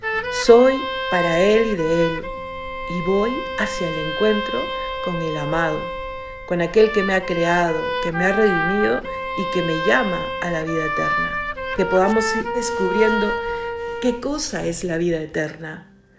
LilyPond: \new Staff \with { instrumentName = "oboe" } { \time 4/4 \tempo 4 = 135 a'8 b'8 c''2. | b'4 c''2.~ | c''1~ | c''2.~ c''16 d''8.~ |
d''16 c''4 b'4 g'4.~ g'16~ | g'16 c''2.~ c''8. | d''2 c''8 ais'8 a'4 | ais'1 | }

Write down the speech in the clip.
soy para Él y de Él, y voy hacia el encuentro con el amado, con aquel que me ha creado, que me ha redimido y que me llama a la vida eterna. Que podamos ir descubriendo qué cosa es la vida eterna,